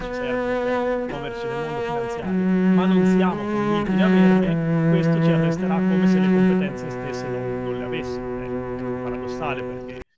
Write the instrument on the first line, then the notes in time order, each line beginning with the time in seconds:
cello
0.00 B3
1.12 A#3
2.23 F#3
3.30 G#3
3.87 F#3
4.45 E3
5.57 F#3
6.67 B2